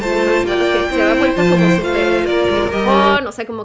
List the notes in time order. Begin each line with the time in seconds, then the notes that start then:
0.00 A3 F4 C5 A5
0.43 A#3 D5 G5
0.90 C4 E4 C5
1.35 F3 F4 A5
1.56 E4 G5
1.80 A3 F4 F5
2.24 A#3 A#4 D5
2.49 G#3
2.70 G3 G4 D#5